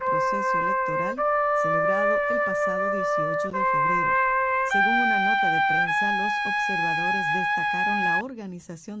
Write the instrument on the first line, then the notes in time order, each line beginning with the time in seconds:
trumpet
0.00 C5
1.17 D5
3.52 C5
4.70 G5
5.87 G#5